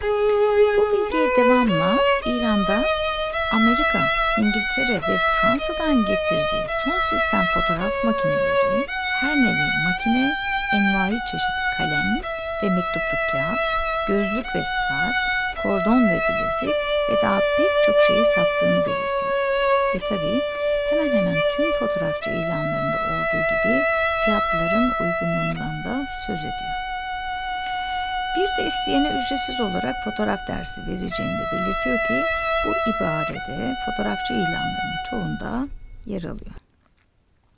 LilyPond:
\new Staff \with { instrumentName = "violin" } { \time 4/4 \tempo 4 = 54 gis'4 b'8 cis''8 dis''4 e''4 | fis''8 e''8 dis''4 e''4 cis''4 | fis''4 g''4 fis''4 e''4~ | e''4 fis''4 e''4 d''4~ |
d''4 cis''4 d''2 | e''2. fis''4~ | fis''1 | e''2 fis''2 | }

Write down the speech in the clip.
Bu bilgiye devamla İran'da Amerika, İngiltere ve Fransa'dan getirdiği son sistem fotoğraf makineleri, her nevi makine, envai çeşit kalem ve mektupluk kağıt, gözlük ve saat, kordon ve bilezik ve daha pek çok şeyi sattığını belirtiyor. Ve tabii hemen hemen tüm fotoğrafçı ilanlarında olduğu gibi fiyatların uygunluğundan da söz ediyor. Bir de isteyene ücretsiz olarak fotoğraf dersi vereceğini de belirtiyor ki bu ibarede fotoğrafçı ilanlarının çoğunda yer alıyor.